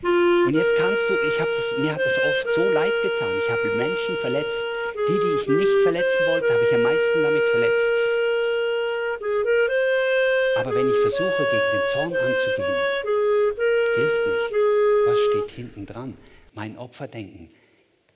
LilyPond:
\new Staff \with { instrumentName = "clarinet" } { \time 4/4 \tempo 4 = 124 f'4 ais'2. | c''4 ais'2.~ | ais'2~ ais'16 gis'4 g'8.~ | g'16 c''4 ais'2~ ais'8.~ |
ais'2. gis'8 ais'8 | c''2 gis'4 cis''4~ | cis''4 c''4 cis''4 gis'4 | ais'2 gis'2 | }